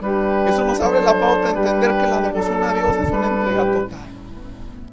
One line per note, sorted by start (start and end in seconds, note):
0.00 0.77 G3
0.00 3.86 D4
0.00 0.78 G4
0.00 0.79 B4
0.78 1.56 F#3
0.78 1.55 A4
0.78 1.54 C5
1.54 2.33 G3
1.54 2.32 G4
1.54 2.31 B4
2.33 3.10 F#3
2.33 3.49 A4
2.33 3.11 A4
3.10 3.87 G3
3.10 3.88 B4
3.49 3.87 G4